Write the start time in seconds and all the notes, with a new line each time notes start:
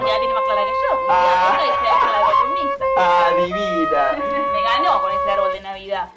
0.00 C5
1.38 C#5
2.79 C5
3.50 D#5
4.16 C#5